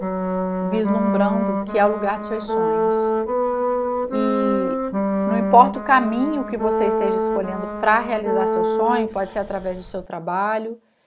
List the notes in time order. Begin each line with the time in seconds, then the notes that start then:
0.00 F#3
0.83 G3
1.66 G#3
2.46 A3
3.25 B3
4.09 C4
4.91 G3
5.72 G#3
6.58 A3
7.41 G#3
8.23 A3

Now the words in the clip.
vislumbrando, que é o lugar dos seus sonhos. E não importa o caminho que você esteja escolhendo para realizar seu sonho, pode ser através do seu trabalho,